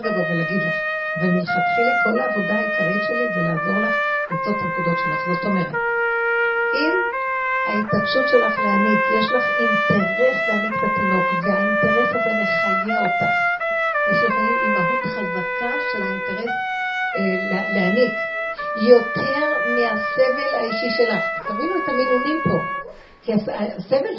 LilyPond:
\new Staff \with { instrumentName = "trumpet" } { \time 4/4 \tempo 4 = 84 dis''2 f''4 dis''4~ | dis''4 d''4 c''2 | ais'2 c''4 d''4 | c''4 d''4 e''4 c''4 |
d''4 e''4 f''4 e''8 d''8 | c''4 b'2 fis''4 | e''2 d''2~ | d''4 e''4 cis''2 | }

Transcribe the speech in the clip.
גבוה ולהגיד לך, אבל מלכתחילה כל העבודה העיקרית שלי זה לעזור לך למצוא את הנקודות שלך. זאת אומרת, אם ההתעקשות שלך להעניק, יש לך אינטרס להעניק את התינוק, והאינטרס הזה מחיה אותך. יש לפעמים אימהות חזקה של האינטרס אה, להעניק, יותר מהסבל האישי שלך. תבינו את המינונים פה. כי הסבל